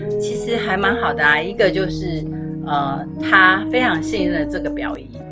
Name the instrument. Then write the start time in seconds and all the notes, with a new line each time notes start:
tuba
0.00 G#3
0.81 A#3
1.58 D#3
3.15 D#4
4.15 D4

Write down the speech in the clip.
其实还蛮好的啊，一个就是呃他非常信任这个表姨，